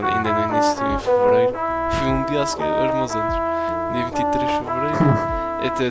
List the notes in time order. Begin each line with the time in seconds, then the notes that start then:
0.02 F#4
0.25 E4
0.50 D4
0.76 C#4
1.05 B3
1.53 E4
2.60 D#4
3.08 E4
4.12 D4
4.67 E4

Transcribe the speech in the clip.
ainda no início, em fevereiro. Foi um dia a seguir aos meus anos, dia 23 de fevereiro. Até